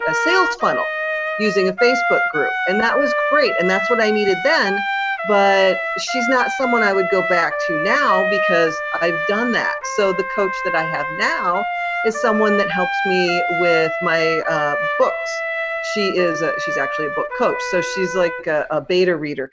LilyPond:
\new Staff \with { instrumentName = "trumpet" } { \time 4/4 \tempo 4 = 104 ais'4 dis''2 f''4 | fis''4 d''4 e''4 fis''4 | g''4 e''4. f''8 g''8 f''8 | e''4 d''4 dis''4 d''4~ |
d''4 c''2. | f''4 d''4 g''4 f''4 | e''4 d''4 e''2 | d''2 b'2 | }